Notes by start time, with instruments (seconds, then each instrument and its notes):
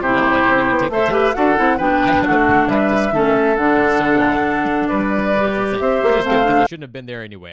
0.00 bassoon C3, clarinet E4, oboe G4, flute C5
0.49 bassoon C4
0.69 bassoon B3
0.89 bassoon A3, clarinet A4, oboe C5, flute E5
1.10 clarinet G4, oboe B4
1.33 bassoon D4, clarinet F#4, oboe A4, flute F#5
1.56 bassoon C4, clarinet E4
1.77 bassoon B3, clarinet D4, oboe B4, flute G5
2.24 bassoon A3, oboe F#4, flute F#5
2.68 bassoon G3, oboe B4, flute E5
3.12 bassoon A3, clarinet C#4, oboe A4
3.56 bassoon D3, clarinet D4, flute F#5
4.87 bassoon G3, oboe B4, flute D5
5.38 clarinet G4
5.79 bassoon C4, oboe C5, flute E5
6.03 bassoon A#3
6.23 bassoon A3, clarinet C4, flute F5
6.43 clarinet D4